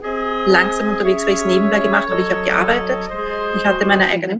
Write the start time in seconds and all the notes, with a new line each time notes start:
0.00 C4 G#4 D#5 G#5
1.03 C#4 C#5 E5
2.07 F#3 A4 D#5
3.09 G#3 G#4 C5
3.66 F#4